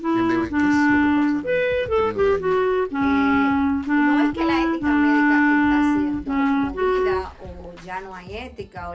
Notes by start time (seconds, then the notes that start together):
0.00 E4
0.48 D4
1.44 B4
1.88 A4
2.15 G4
2.39 F#4
2.90 C#4
3.85 D4
4.33 E4
4.79 D4
6.23 C#4
6.73 F#4